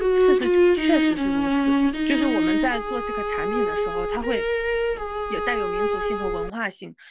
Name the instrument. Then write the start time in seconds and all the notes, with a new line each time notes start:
viola
0.00 F#4
0.42 F4
0.77 D#4
1.16 C#4
1.93 D#4
2.69 G#4
4.23 A#4
4.97 G#4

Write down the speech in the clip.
事实确实是如此。就是我们在做这个产品的时候，它会有带有民族性和文化性，